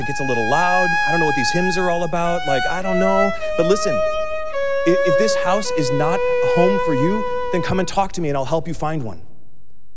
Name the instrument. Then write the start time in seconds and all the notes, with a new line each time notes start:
violin
0.00 G#5
2.23 F#5
2.84 E5
3.39 D#5
4.52 C#5
5.64 B4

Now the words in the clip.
It gets a little loud. I don't know what these hymns are all about. Like, I don't know. But listen, if this house is not a home for you, then come and talk to me and I'll help you find one.